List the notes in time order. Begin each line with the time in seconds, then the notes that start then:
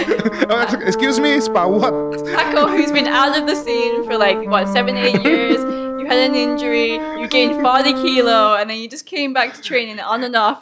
0.00 G#3
0.80 A3
1.59 D3
2.43 D4
3.64 A#3
4.04 A3
4.43 G3
5.26 C4
6.09 D4
6.87 D#4
7.29 D4
7.69 C4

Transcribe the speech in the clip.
I was like, excuse me, spar what? Paco, who's been out of the scene for like what seven, eight years. You had an injury. You gained forty kilo, and then you just came back to training on and off,